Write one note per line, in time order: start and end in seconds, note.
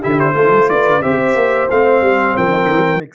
0.00 0.33 D3
0.00 0.34 E4
0.00 0.33 G4
0.00 0.19 E5
0.19 0.69 C5
0.33 1.00 A3
0.33 1.01 F4
0.33 0.68 A4
0.69 1.03 B4
0.69 1.02 D5
1.02 1.35 C4
1.02 1.69 G4
1.02 2.37 C5
1.02 1.68 E5
1.35 1.68 A#3
1.70 2.01 A3
1.70 3.00 C4
1.70 2.36 F5
2.01 2.34 G3
2.36 2.68 F3
2.36 3.00 A#4
2.36 3.00 G5
2.68 3.00 E3